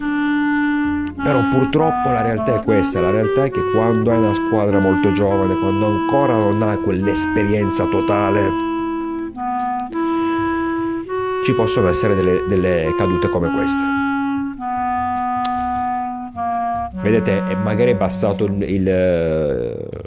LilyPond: \new Staff \with { instrumentName = "clarinet" } { \time 4/4 \tempo 4 = 103 d'2 cis'4 b4 | a8 cis'8 fis'8 g'8 fis'4 e'4 | d'4 e'2. | dis'4 e'2. |
b4 e'2 fis'4~ | fis'2 f'4 cis'4~ | cis'4 b2. | ais4 fis2. | }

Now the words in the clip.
però purtroppo la realtà è questa, la realtà è che quando hai una squadra molto giovane, quando ancora non hai quell'esperienza totale, ci possono essere delle, delle cadute come queste. Vedete, magari è bastato il, il,